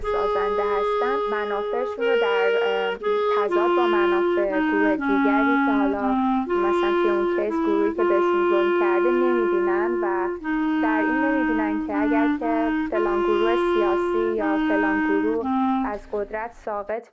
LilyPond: \new Staff \with { instrumentName = "clarinet" } { \time 4/4 \tempo 4 = 121 gis'1 | ais'2 gis'4 f'4~ | f'4 dis'4 cis'2 | c'4 f'2 e'4 |
f'1~ | f'4 dis'2. | d'4 dis'4 f'2~ | f'4 dis'2 c'4 | }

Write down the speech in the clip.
سازنده هستن منافعشون رو در تضاد با منافع گروه دیگری که حالا مثلا توی اون کیس گروهی که بهشون ظلم کرده نمی‌بینن و در این نمی‌بینن که اگر که فلان گروه سیاسی یا فلان گروه از قدرت ساقط